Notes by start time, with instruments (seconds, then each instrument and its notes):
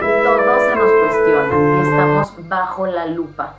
0.00 tuba G#3, trombone E4, horn B4, trumpet E5
0.38 trumpet D5
0.75 tuba A3, horn A4, trumpet C5
1.13 trumpet B4
1.48 tuba D3, trombone F4, trumpet C5
1.89 trombone D4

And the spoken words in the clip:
todo se nos cuestiona y estamos bajo la lupa.